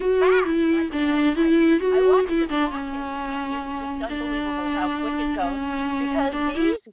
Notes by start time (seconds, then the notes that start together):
0.00 F#4
0.44 E4
0.92 D4
1.35 E4
1.80 F#4
2.29 E4
2.49 D4
2.70 C#4
4.09 D4
5.39 C#4
6.32 D4
6.55 E4